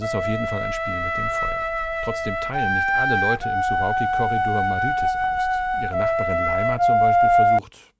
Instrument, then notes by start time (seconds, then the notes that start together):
flute
0.00 E5
2.52 G5
3.40 F#5
5.92 E5
6.77 F5